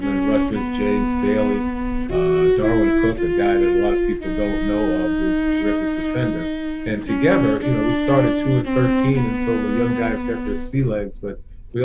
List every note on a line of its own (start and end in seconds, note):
0.00 0.52 C#4
0.53 2.09 B3
2.09 2.62 F#4
2.62 3.14 E4
3.17 4.20 F4
4.20 7.07 D#4
7.07 7.59 C#4
7.61 8.64 D4
8.64 9.14 C4
9.14 10.70 B3